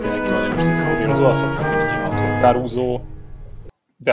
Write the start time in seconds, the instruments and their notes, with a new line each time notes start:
0.00 double bass G#3, viola B3, horn D#4, oboe B4
0.26 double bass F#3
0.51 double bass E3, horn E4, oboe G#4
0.82 double bass D#3
1.05 double bass C#3, viola C#4, oboe A#4
1.60 double bass D#3, viola A#3, horn D#4, oboe G4
2.09 double bass G#2, viola B3, oboe G#4